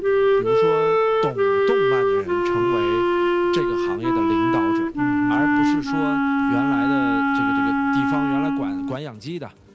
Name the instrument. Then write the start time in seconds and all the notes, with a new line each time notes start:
clarinet
0.00 G4
0.42 A4
1.34 G4
2.25 F4
4.00 E4
4.94 D4
5.82 C#4